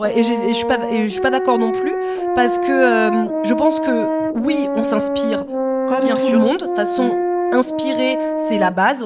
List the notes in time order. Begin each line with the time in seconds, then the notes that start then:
0.02 A#3
1.09 F#4
2.17 F4
3.25 D#4
4.37 C#4
5.45 C4
6.56 F4
7.62 D#4